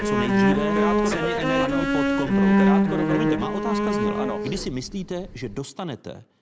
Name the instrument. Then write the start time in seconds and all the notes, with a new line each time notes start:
cello
0.00 G#3
0.28 G3
0.55 G#3
1.14 A#3
1.41 C4
1.69 C#4
2.28 G3
2.85 D#3
3.39 G#3